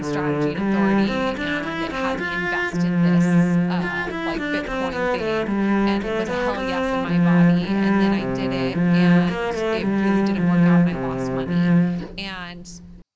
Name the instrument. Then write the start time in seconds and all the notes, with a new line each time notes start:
cello
0.00 D3
0.57 G3
1.08 C4
1.37 D4
1.63 E4
1.91 C4
2.18 F4
2.72 F3
3.82 F4
4.10 E4
4.38 D4
4.67 C4
4.93 B3
5.19 A3
5.47 G3
6.02 A3
6.27 B3
6.55 C4
7.07 F3
7.66 G3
8.17 C3
8.74 F3
9.28 A#3
9.54 A3
9.82 G3
10.37 F3
10.91 C3
11.46 F3